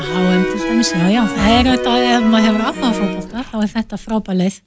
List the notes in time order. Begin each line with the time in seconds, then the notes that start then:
0.00 F#4 B4 F#5
0.06 D#4
0.58 E4 G#5
0.85 D#4
1.10 A#3 C#4 C#5 F#5
1.37 E5
1.65 B3 F#4 B4 D#5
2.18 G#3 B3 E5
2.72 F#3 D#4 A#4 D#5